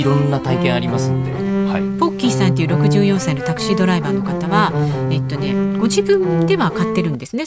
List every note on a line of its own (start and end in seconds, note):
0.00 0.45 C4
0.47 0.89 F3
0.89 1.33 C3
1.35 2.25 G3
2.25 2.70 C3
2.70 3.14 D3
3.16 3.38 C4
3.38 3.57 B3
3.57 4.02 A3
4.03 4.26 G3
4.26 4.47 F3
4.47 4.69 E3
4.71 4.91 D3
4.91 5.35 C3
5.38 6.24 G3
6.24 6.68 E3
6.73 7.15 A3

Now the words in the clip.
いろんな体験ありますんではいポッキーさんという64歳のタクシードライバーの方は、えっとね、ご自分では買ってるんですね。